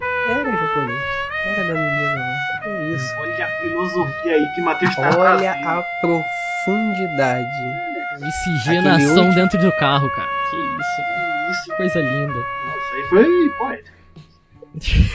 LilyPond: \new Staff \with { instrumentName = "trumpet" } { \time 4/4 \tempo 4 = 139 b'4 a'4 cis''4 dis''4 | e''4 fis''4 dis''2~ | dis''2 fis''2 | f''1~ |
f''2. fis''4 | gis''4 f''4 dis''4 cis''4~ | cis''4 f''2 dis''4~ | dis''8 cis''2.~ cis''8 | }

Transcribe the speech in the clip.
era japonês. Era da menina lá. É isso. Olha a filosofia aí que Matheus tá Olha trazendo. a profundidade. Miscigenação último- dentro do carro, cara. Que isso, velho. Que Isso, Coisa linda. não, isso aí foi poético.